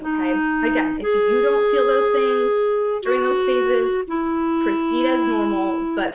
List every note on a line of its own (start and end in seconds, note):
0.00 1.00 D#4
1.00 3.02 G#4
3.02 4.04 F#4
4.07 6.11 E4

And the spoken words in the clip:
okay? Again, if you don't feel those things during those phases, proceed as normal. But